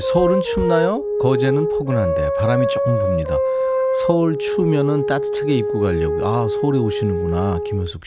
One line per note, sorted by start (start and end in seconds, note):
0.00 0.45 C5
0.45 0.92 A#4
0.92 1.85 G#4
1.85 3.24 C#5
3.24 4.18 C5
4.20 7.95 G#4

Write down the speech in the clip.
서울은 춥나요? 거제는 포근한데 바람이 조금 붑니다. 서울 추우면은 따뜻하게 입고 가려고. 아, 서울에 오시는구나. 김효숙